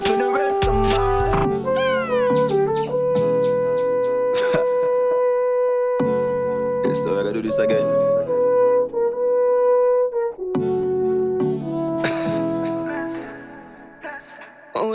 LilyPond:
\new Staff \with { instrumentName = "horn" } { \time 4/4 \tempo 4 = 145 g'1 | c''4 b'4 g'8 a'8 b'4~ | b'1~ | b'1~ |
b'2 cis''2 | b'4. ais'8 b'2~ | b'8 ais'8 fis'2. | e'1 | }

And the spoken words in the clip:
for the rest of my So I gotta do this again. Oh,